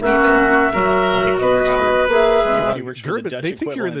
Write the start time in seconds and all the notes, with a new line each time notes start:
0.00 A#3 C#4 F#4 E5
0.72 F#3 F#4 A#4
1.38 B3 B4 D#5
2.08 A#3 G#4 E5
2.44 G#3